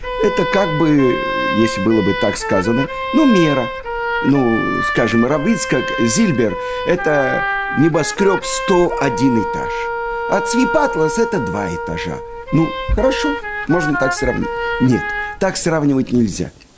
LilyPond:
\new Staff \with { instrumentName = "oboe" } { \time 4/4 \tempo 4 = 125 b'2 c''2 | b'4 a'8 b'8 c''2 | ais'4 d''2 c''4~ | c''4. b'4 g'4.~ |
g'8 gis'8 ais'8 c''4 ais'4.~ | ais'1~ | ais'2 c''4 ais'4 | gis'8 fis'8 f'8 gis'8 ais'4 gis'4 | }